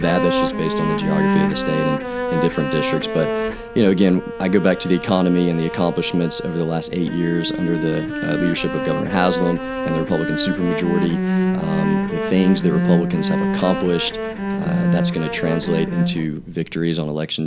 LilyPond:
\new Staff \with { instrumentName = "cello" } { \time 4/4 \tempo 4 = 119 c'4 gis4 g4 c'4 | b4 c'4 a4 ais4~ | ais1~ | ais2 dis'2 |
d'4 c'4 b4 c'4 | d'4 a8 g8 fis4 g4 | a8 g8 f4 g4 c'8 ais8 | a8 g8 f4 ais8 a8 g8 f8 | }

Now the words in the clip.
that. That's just based on the geography of the state and in different districts. But, you know, again, I go back to the economy and the accomplishments over the last eight years under the uh, leadership of Governor Haslam and the Republican supermajority, um, the things that Republicans have accomplished. Uh, that's going to translate into victories on election